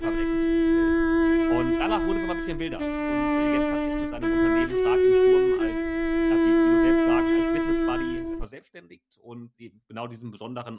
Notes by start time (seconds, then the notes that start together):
0.00 E4
2.77 D4
4.21 E4
4.70 F#4
5.59 E4